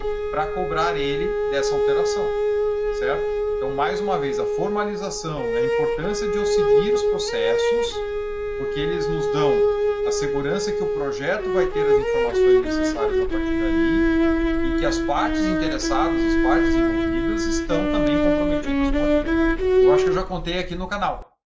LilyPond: \new Staff \with { instrumentName = "viola" } { \time 4/4 \tempo 4 = 95 gis'1~ | gis'1~ | gis'8 ais'4 gis'2 ais'8~ | ais'8 gis'2.~ gis'8~ |
gis'2 fis'8 gis'8 ais'8 fis'8 | dis'8 gis'16 fis'16 e'2. | dis'4 e'2. | d'4. cis'8 d'8 e'8 fis'4 | }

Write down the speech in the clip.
para cobrar ele dessa alteração, certo? Então, mais uma vez, a formalização, a importância de eu seguir os processos, porque eles nos dão a segurança que o projeto vai ter as informações necessárias a partir dali, e que as partes interessadas, as partes envolvidas, estão também comprometidas com aquilo. Eu acho que eu já contei aqui no canal